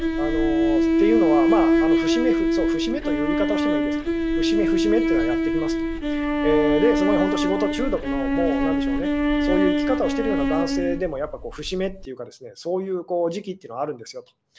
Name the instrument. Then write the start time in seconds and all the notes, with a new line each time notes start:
viola
0.00 E4
3.03 D4
4.05 E4
6.00 D4
8.03 C#4
9.02 D4
10.02 C#4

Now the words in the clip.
あのっていうのは、まあ、あの節目そう、節目という言い方をしてもいいですと。節目、節目っていうのはやってきますと。えー、で、すごい本当仕事中毒の、もうなんでしょうね、そういう生き方をしているような男性でも、やっぱこう節目っていうかですね、そういうこう時期っていうのはあるんですよと。